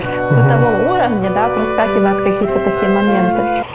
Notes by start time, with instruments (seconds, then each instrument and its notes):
0.00 double bass B2, horn D4, oboe F#4, flute B4
1.19 double bass B3, horn F#4, oboe B4, flute D5
1.54 double bass A3
1.81 double bass G3, horn G4
2.42 double bass C4, oboe C5, flute E5
2.73 double bass B3
3.05 double bass A3, horn F4, flute F5
3.34 oboe B4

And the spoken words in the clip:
бытовом угу. уровне, да, проскакивают какие-то такие моменты.